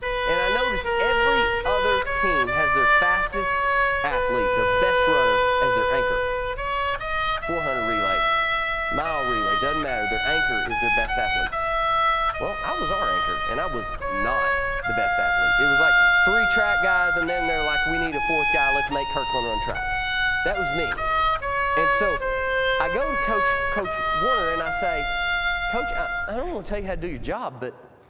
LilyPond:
\new Staff \with { instrumentName = "oboe" } { \time 4/4 \tempo 4 = 73 b'4 ais'4 b'8 cis''8 d''4 | cis''4 b'2. | cis''8 dis''8 e''2 dis''4 | fis''4 gis''8 fis''8 e''4 dis''4~ |
dis''4 cis''4 f''2~ | f''4 fis''4 gis''4 ais''4 | fis''4 f''8 dis''8 cis''4 c''4 | cis''4 dis''4 f''2 | }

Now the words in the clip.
And I noticed every other team has their fastest athlete, their best runner, as their anchor. 400 relay, mile relay, doesn't matter. Their anchor is their best athlete. Well, I was our anchor, and I was not the best athlete. It was like three track guys, and then they're like, we need a fourth guy, let's make Kirkland run track. That was me. And so I go to Coach, Coach Warner and I say, Coach, I, I don't want to tell you how to do your job, but